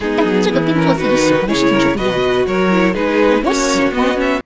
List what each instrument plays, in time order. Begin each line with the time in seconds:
0.00 cello G#3, viola B3, violin D#4 G#4
0.23 cello F#3
0.51 cello E3, violin E4
0.72 viola C#4, violin A#4
0.95 cello D#3, viola D#4, violin F#4 B4
1.47 cello C#3, viola E4, violin G#4 C#5
1.72 violin A#4
1.96 cello B2, viola F#4, violin B4 D#5
2.46 cello F#3, violin A#4 C#5
2.70 viola E4
2.93 cello G#3, viola D#4, violin G#4 B4
3.42 cello A#3, viola C#4, violin F#4 C#5
3.91 viola B3, cello B3, violin D#5
4.15 viola C#4, violin E5